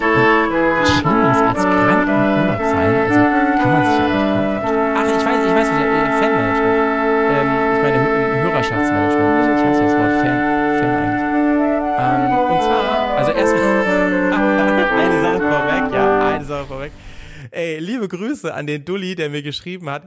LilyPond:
<<
  \new Staff \with { instrumentName = "flute" } { \time 4/4 \tempo 4 = 117 cis''4 b'4 a'4 d''4 | e''2 fis''2 | e''1~ | e''1~ |
e''4 fis''2.~ | fis''2~ fis''8 e''8 fis''4~ | fis''4 e''8 d''8 c''4 d''8 c''8 | b'4 a'2 g'4 | }
  \new Staff \with { instrumentName = "oboe" } { \time 4/4 a'4 gis'4 e'4 a'4 | b'4 a'2 b'4~ | b'4 a'2.~ | a'1~ |
a'1~ | a'1 | b'2 a'2 | g'2 fis'4 d'4 | }
  \new Staff \with { instrumentName = "clarinet" } { \time 4/4 e'4. d'8 cis'4 d'4~ | d'4 cis'4 d'2~ | d'4 cis'2.~ | cis'1~ |
cis'4 d'2.~ | d'1~ | d'4 b4 e'4 d'4~ | d'4 e'4 d'8 c'8 b4 | }
  \new Staff \with { instrumentName = "bassoon" } { \time 4/4 a4 e4 a,4 fis4 | g4 a4 d'8 cis'8 b8 a8 | g4 a2.~ | a1~ |
a4 d2.~ | d2 d'4. cis'8 | b8 a8 gis4 a8 g8 fis4 | g4 c4 d4 g,4 | }
>>